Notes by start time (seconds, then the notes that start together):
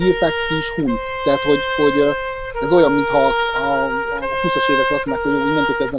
0.00 A#4
0.87 C5
2.54 A#4
4.21 C5
5.06 A#4